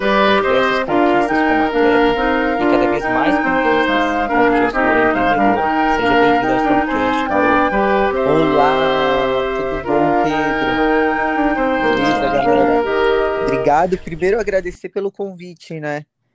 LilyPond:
<<
  \new Staff \with { instrumentName = "flute" } { \time 4/4 \tempo 4 = 140 d''4 dis''4 f''4 g''4 | f''2. g''4~ | g''4 f''2 dis''4 | f''4 g''4 f''4 g''4 |
gis''4 g''2 e''4~ | e''2. f''4 | g''1 | f''2 dis''2 | }
  \new Staff \with { instrumentName = "oboe" } { \time 4/4 b'4 c''4 ais'2~ | ais'1 | c''2 ais'8 gis'8 g'4 | c''8 ais'2.~ ais'8 |
c''4 d''4 b'4 c''4~ | c''2. ais'4~ | ais'2. c''4~ | c''4 ais'2. | }
  \new Staff \with { instrumentName = "clarinet" } { \time 4/4 g'2 f'4 dis'4 | d'4 dis'4 f'4 dis'4~ | dis'2 d'4 dis'4~ | dis'8 d'8 dis'4 d'4 dis'4~ |
dis'4 d'4 g'2~ | g'2. f'4 | dis'1~ | dis'4 d'4 g'2 | }
  \new Staff \with { instrumentName = "bassoon" } { \time 4/4 g4 c'4 d'4 dis'4 | ais4 c'4 d'4 dis'8 d'8 | c'8 ais8 gis4 ais4 c'8 ais8 | gis8 g8 dis4 ais4 dis'8 d'8 |
c'4 b4 g4 c'4~ | c'2. d'4 | dis'4 dis4 dis'8 d'8 c'8 ais8 | gis4 ais4 dis2 | }
>>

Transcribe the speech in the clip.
com diversas conquistas como atleta e cada vez mais conquistas como gestora e empreendedora. Seja bem-vinda ao Strongcast, Carol. Olá, tudo bom, Pedro? Beleza, tudo galera? Obrigado. Primeiro, agradecer pelo convite, né?